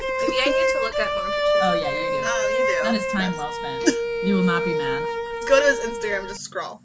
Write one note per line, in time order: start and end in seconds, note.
0.00 0.91 C5
0.92 1.82 D5
1.82 3.19 C5
3.19 6.37 A#4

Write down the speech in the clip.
Maybe I need to look at more pictures. Oh of yeah, you do. No, you do. That is time Yes. well spent. You will not be mad. Just go to his Instagram just scroll.